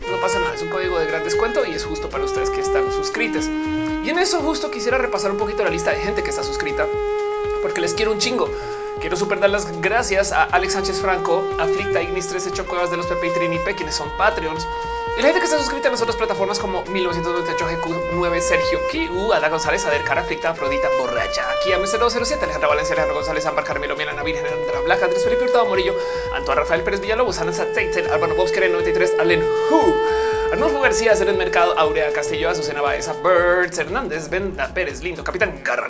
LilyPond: \new Staff \with { instrumentName = "violin" } { \time 4/4 \tempo 4 = 57 ais'8 gis'4. g'4 dis'4 | gis'1~ | gis'2 g'2 | c''4 ais'2. |
b'4 c''4 ais'4. c''8 | d''4 c''2 b'4~ | b'2 a'2~ | a'1 | }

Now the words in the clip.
No pasa nada. Es un código de gran descuento y es justo para ustedes que están suscritos. Y en eso justo quisiera repasar un poquito la lista de gente que está suscrita porque les quiero un chingo. Quiero super dar las gracias a Alex Sánchez Franco, Aflicta, Ignis 13, Hecho Cuevas de los Pepe y Trinipe, quienes son Patreons. Y la gente que está suscrita en las otras plataformas como 1998 GQ9, Sergio Q, Ada González, Ader Cara, Aflicta, Afrodita, Borracha, aquí a 007, Alejandra Valencia, Alejandro González, Ámbar, Carmelo, Milana, Virgen, Andra Blaja, Andrés Felipe Hurtado Morillo, Antoine Rafael Pérez Villalobos, Ana Satzeitzel, Albano Bobsker, 93, Allen Hu, Arnulfo García, Ceren Mercado, Aurea Castillo, Azucena Baeza, Birds, Hernández, Venda Pérez, Lindo, Capitán Garra